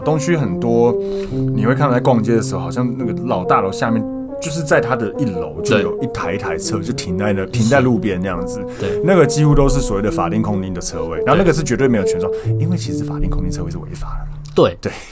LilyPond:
\new Staff \with { instrumentName = "tuba" } { \time 4/4 \tempo 4 = 140 c'4 f4 g4 c4~ | c2. f4 | ais4 c'4 cis'4 ais4 | b8 ais8 gis4 ais8 b8 g8 e8 |
cis8 fis4 b,4 fis4 b8~ | b8 gis4 ais4 b4 e8~ | e8 fis4 b8 a8 g8 fis8 g8 | a4 a,4 d2 | }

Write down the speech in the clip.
东区很多，你会看到在逛街的时候，好像那个老大楼下面，就是在它的一楼就有一台一台车就停在那，停在路边那样子。对，那个几乎都是所谓的法定空地的车位，然后那个是绝对没有权状，因为其实法定空地车位是违法的。对对，